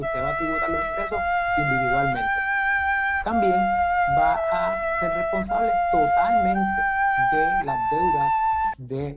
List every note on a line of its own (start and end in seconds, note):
0.01 1.10 E5
1.10 2.14 F5
2.14 3.23 G5
3.30 4.34 F5
4.34 5.43 E5
5.47 6.54 F5
6.54 7.63 G5
7.65 8.74 A5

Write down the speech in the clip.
usted va a tributar los ingresos individualmente. También va a ser responsable totalmente de las deudas del